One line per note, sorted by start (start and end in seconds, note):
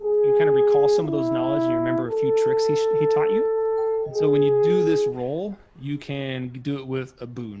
0.00 1.03 G#4
1.03 2.06 E4
2.08 4.11 A4
4.11 5.15 G#4